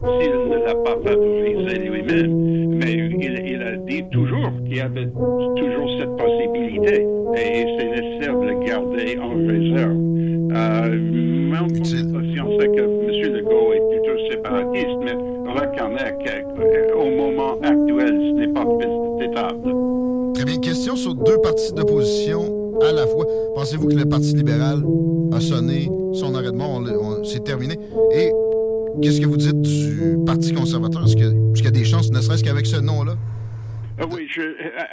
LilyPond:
\new Staff \with { instrumentName = "tuba" } { \time 4/4 \tempo 4 = 58 b8 ais8 gis8 fis8 e4 fis4 | b,4 b4 ais8 gis8 ais4 | b4 e2. | gis4 a4 b4 cis'4 |
a4 d'4 ais4 b4~ | b8 a8 gis4 a4 d4 | e4 fis4 gis4 a4 | d4 e4 a,2 | }